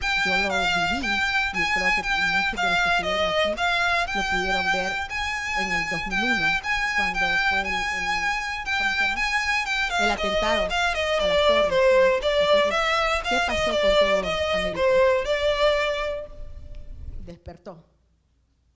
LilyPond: \new Staff \with { instrumentName = "violin" } { \time 4/4 \tempo 4 = 118 g''4 f''4 g''4 gis''4 | g''4 f''4 dis''4 f''4 | g''2 gis''2 | g''4 gis''4 g''4 gis''4~ |
gis''4 g''4 gis''4 g''8 f''8 | dis''4 f''8 dis''8 d''4 c''4 | d''4 e''4 f''8 dis''8 d''4 | dis''4 c''4 d''2 | }